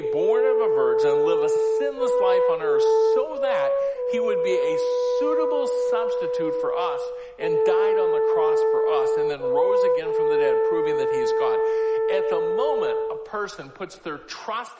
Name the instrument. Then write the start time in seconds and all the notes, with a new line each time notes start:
horn
0.00 A4
1.96 B4
2.59 A4
3.31 C#5
3.95 B4
7.38 A4
9.40 B4
10.02 A4